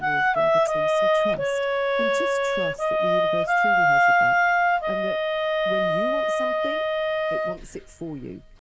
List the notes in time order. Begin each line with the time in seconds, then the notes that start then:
0.00 F#5
0.34 E5
0.67 D#5
1.37 C#5
2.77 D#5
3.46 F5
4.80 D#5